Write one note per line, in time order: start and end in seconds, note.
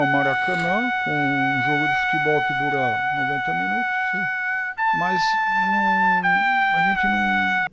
0.00 4.76 F#5
4.76 6.22 A5
6.22 6.95 G5
6.96 7.67 F#5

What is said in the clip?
o Maracanã com um jogo de futebol que dura 90 minutos, Sim. mas não, a gente não,